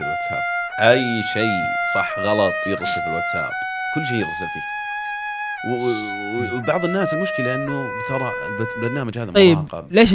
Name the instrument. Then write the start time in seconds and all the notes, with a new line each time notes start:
trumpet
0.00 F5
0.70 F#5
1.40 F5
2.08 D#5
2.80 F5
3.49 F#5
4.19 G#5
5.57 F#5
6.62 E5
6.99 D#5
7.66 B4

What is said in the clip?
الواتساب. أي شيء صح غلط يرسل في الواتساب. كل شيء يرسل فيه. و- و- وبعض الناس المشكلة إنه ترى البت- البرنامج هذا طيب مراقب ليش